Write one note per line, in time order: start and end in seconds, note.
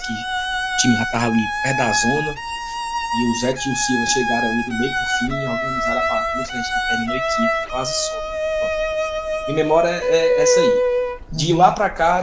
0.00 1.18 F#5
1.19 2.36 G#5
2.36 3.53 A#5
3.56 4.70 G#5
4.70 5.29 F#5
5.29 6.47 E5
6.49 7.07 F#5
7.07 7.66 E5
7.68 10.01 D#5
10.01 11.18 B4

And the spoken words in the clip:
que o time já estava ali perto da zona. E o Zete e o Silas chegaram ali do meio para o fim, organizaram a bagunça, a gente terminou em quinto, quase sobe. Minha memória é essa aí. De lá para cá,